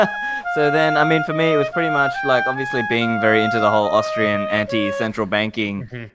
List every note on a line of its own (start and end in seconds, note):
0.00 0.42 G#5
0.43 1.27 F5
1.28 1.70 D#5
1.71 2.13 F5
2.13 2.54 G5
2.54 2.97 G#5
2.99 3.81 F5
3.81 4.66 D#5
4.67 5.09 C#5